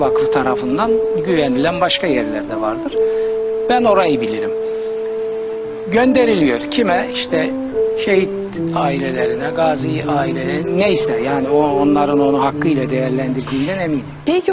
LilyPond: \new Staff \with { instrumentName = "tuba" } { \time 4/4 \tempo 4 = 144 a4 gis4 a4 b4 | cis'4 d'4 e'4 a4~ | a1~ | a2~ a8 d'4.~ |
d'8 b4 c'4 a4 g8~ | g8 e4 f8 a8 b8 c'8 c8 | d8 e8 f8 g8 a4 ais8 a8 | g4 a4 d2 | }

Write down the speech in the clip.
Vakfı tarafından güvenilen başka yerlerde vardır. Ben orayı bilirim. Gönderiliyor. Kime? İşte şehit ailelerine, gazi ailelerine neyse yani o onların onu hakkıyla değerlendirdiğinden eminim. Peki